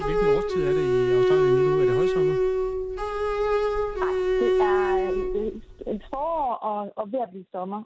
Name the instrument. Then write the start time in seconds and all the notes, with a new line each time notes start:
viola
0.00 G#4
0.49 F#4
2.97 G#4
3.95 F#4